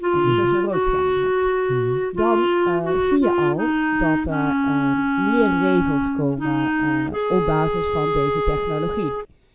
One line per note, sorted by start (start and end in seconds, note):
0.00 0.69 F4
0.69 2.12 F#4
2.14 2.82 F4
2.82 3.18 F#4
3.19 3.55 F4
3.55 4.26 D#4
4.27 6.37 C#4
6.37 7.09 D#4
7.10 9.25 G#4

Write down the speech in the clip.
En niet als je een rood scherm hebt. Mhm. Dan eh, zie je al dat er ehm, meer regels komen eh, op basis van deze technologie.